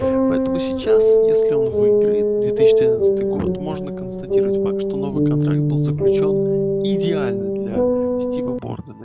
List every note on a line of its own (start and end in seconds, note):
0.00 0.85 C4
0.85 1.71 A3
1.71 2.56 G#3
2.56 2.98 A3
2.98 3.41 G3
3.43 4.29 F#3
4.29 5.12 G3
5.12 5.98 D3
5.99 7.70 G3
7.74 8.59 B3